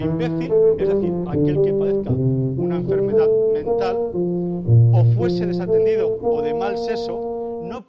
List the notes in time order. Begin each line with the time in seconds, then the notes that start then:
0.00 E3
0.49 A3
0.79 G3
1.01 F3
1.32 D3
1.54 G3
2.07 C3
2.57 F3
2.87 G3
3.10 A3
3.66 A#3
4.13 F3
4.67 A#2
5.19 F3
5.67 A3
6.22 A#3